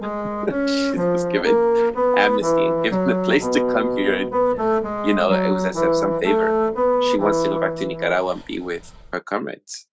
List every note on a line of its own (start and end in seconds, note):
0.00 0.48 G#3
0.48 0.96 C#4
0.96 1.44 F3
1.44 1.92 A#3
1.94 2.40 B3
2.40 2.88 E3
2.91 3.39 F#3
3.39 4.30 B2
4.30 4.54 B3
4.57 4.81 A3
4.83 5.28 G#3
5.28 5.73 F#3
5.73 6.21 E3
6.24 6.72 A3
6.74 7.18 B3
7.18 8.14 E3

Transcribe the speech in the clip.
she was given amnesty and given a place to come here. And, you know, it was as if some favor. She wants to go back to Nicaragua and be with her comrades.